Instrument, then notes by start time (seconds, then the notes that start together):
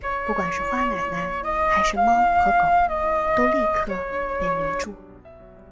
flute
0.02 C#5
1.43 D#5
1.95 F5
2.88 D#5
3.88 C#5